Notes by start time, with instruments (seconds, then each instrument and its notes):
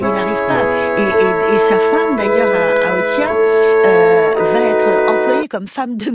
0.00 tuba C#4, trombone E4, horn G#4, trumpet C#5
0.53 tuba B3
1.09 tuba A3, horn A4
2.17 tuba G#3, trumpet B4, horn B4
3.26 tuba A3, horn A4, trumpet C#5
4.34 trombone D#4, horn F#4, trumpet B4